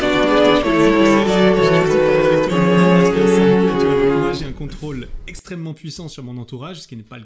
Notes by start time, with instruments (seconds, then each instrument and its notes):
0.00 cello B3, viola D4, violin F#4 D5
0.30 violin G#4
0.62 cello A3, viola E4, violin A4 C#5
0.95 cello G3
1.20 cello F#3, viola F#4
1.27 violin D5
1.54 cello E3, violin C#5
1.85 cello D#3, violin B4
2.49 cello F3, viola C#4, violin G#4 C#5
3.10 cello F#3, violin A4
3.43 violin F#4
3.73 cello C#3, violin G#4
4.08 violin F4